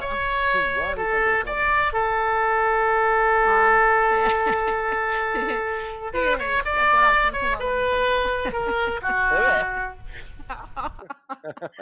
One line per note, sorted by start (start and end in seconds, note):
0.00 0.96 C#5
0.96 1.44 A4
1.46 1.92 D5
1.92 6.12 A4
6.13 6.37 B4
6.39 6.63 C#5
6.65 7.32 D5
7.32 7.56 C#5
7.59 8.52 B4
8.52 9.00 A#4
9.02 9.98 F#4